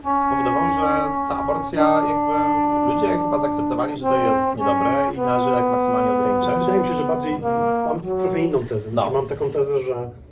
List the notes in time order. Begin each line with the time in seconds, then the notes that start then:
0.00 C#4
1.71 D4
3.99 C4
4.55 C#4
5.14 B3
7.39 A#3
7.99 F#3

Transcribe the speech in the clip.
spowodował, że ta aborcja jakby ludzie chyba zaakceptowali, że to jest niedobre i należy jak maksymalnie ograniczać. Znaczy, wydaje mi się, że bardziej mam trochę inną tezę. No. Znaczy, mam taką tezę, że